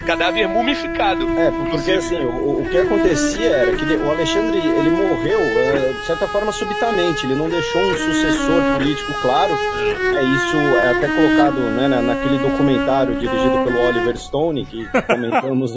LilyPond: \new Staff \with { instrumentName = "cello" } { \time 4/4 \tempo 4 = 136 e'1~ | e'2 fis'8 e'8 d'8 e'8 | fis'8 dis'8 e'2. | a'4 gis'2.~ |
gis'4 ais'4 dis'4 cis'4 | gis'2~ gis'8 fis'8 f'4~ | f'4 dis'4 cis'2~ | cis'2 c'4 f'4 | }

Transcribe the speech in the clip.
Cadáver mumificado. É, porque Inclusive. assim, o, o que acontecia era que o Alexandre, ele morreu, ah, de certa forma, subitamente. Ele não deixou um sucessor político claro. É, isso é até colocado né, na- naquele documentário dirigido pelo Oliver Stone, que comentamos